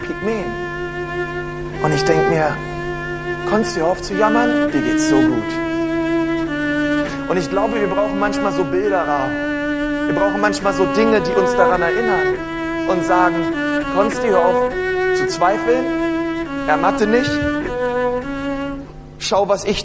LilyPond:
\new Staff \with { instrumentName = "cello" } { \time 4/4 \tempo 4 = 102 f'2. g'4 | f'2. d'4 | dis'4 e'2 d'4 | cis'2. d'4~ |
d'2 cis'4 b4 | fis'4 e'2 d'8 cis'8 | b4 fis'4 e'2 | cis'4 d'4 b4 cis'4 | }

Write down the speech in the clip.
Pygmäen. Und ich denke mir, konntest du auf zu jammern? Dir geht's so gut. Und ich glaube, wir brauchen manchmal so Bilderrahmen. Wir brauchen manchmal so Dinge, die uns daran erinnern und sagen, Konsti, hör auf zu zweifeln, ermatte nicht, schau, was ich